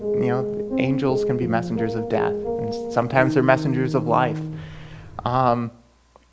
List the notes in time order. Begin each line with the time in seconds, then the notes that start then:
0.00 G#3
0.70 C4
1.08 G#3
1.40 F3
1.76 A#3
2.11 G#3
2.44 A#3
3.13 D#3